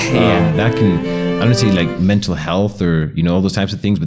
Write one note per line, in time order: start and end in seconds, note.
0.00 0.76 A3
0.00 0.49 E4
0.00 0.52 C5
0.07 0.53 A4
0.52 1.52 C4
0.52 1.01 E4
0.52 1.01 A4
0.79 1.04 G3
1.01 1.47 F3
1.01 1.50 A4
1.01 2.02 D5
1.47 1.96 G3
1.47 1.75 G4
1.53 2.02 B3
1.76 2.01 F4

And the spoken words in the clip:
Yeah. Um, that can, I don't say like mental health or you know all those types of things, but